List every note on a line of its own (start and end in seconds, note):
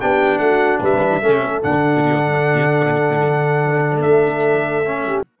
0.00 0.39 B3
0.00 1.22 D4
0.00 0.41 G4
0.00 0.38 G5
0.38 0.79 A3
0.38 0.81 F#4
0.38 0.79 F#5
0.81 1.21 G3
0.81 1.21 B4
0.81 1.62 E5
1.21 1.62 A3
1.21 1.62 C#4
1.21 5.05 A4
1.62 4.03 D3
1.62 4.84 D4
1.62 4.01 F#5
4.01 5.23 A3
4.01 5.22 E5
4.84 5.23 C#4
5.06 5.23 G4